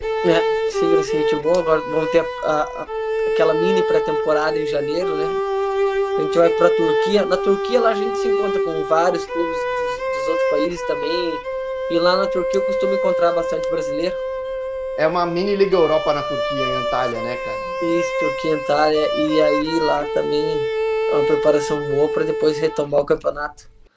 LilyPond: \new Staff \with { instrumentName = "violin" } { \time 4/4 \tempo 4 = 84 a'4 g'8 a'8 b'2 | a'2. g'4~ | g'4 a'4 g'2~ | g'4 b'4 c''4 b'4 |
c''1~ | c''2 d''2 | c''2~ c''8 d''8 c''8 ais'8 | a'1 | }